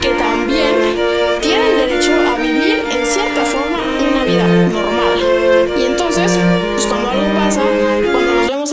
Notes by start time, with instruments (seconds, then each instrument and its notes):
0.00 cello A#3, viola D4, violin F4 A#4
0.47 cello A3, viola F4, violin C5
0.94 cello A#3, violin A#4 D5
1.39 cello C4, viola D#4, violin A4 D#5
1.87 cello D4, viola F4, violin A#4 F5
2.35 cello D#4, viola D#4, violin G5
2.81 cello A#3, viola D4, violin F5
3.77 cello C4, viola D#4, violin D#5
4.23 cello F3, viola F4, violin A4
4.71 cello A#3, violin A#4 D5
5.19 cello A3, violin C5
5.66 cello A#3, violin A#4 D5
6.15 cello F3
6.60 cello G#3
7.08 cello G3, viola D#4, violin D#5
7.54 cello G#3, violin G#4 C5
8.02 cello C#4, viola F4, violin F5
8.28 violin A#4